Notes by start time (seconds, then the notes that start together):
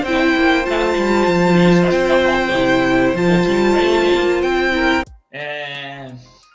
0.00 C4 C5 G5
0.08 E4
0.35 A#3
0.63 A3 F4 A5
0.97 G3
1.27 F3
1.91 C4 G5
2.51 C3 E4
3.14 F3 F4 A5
3.46 G3
3.77 A3
4.13 A#3
4.42 C4 G5
4.72 E4 A#4